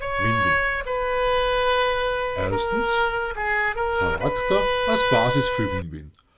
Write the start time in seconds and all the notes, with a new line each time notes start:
0.00 C#5
0.85 B4
2.50 A#4
3.35 G#4
3.75 A#4
4.19 B4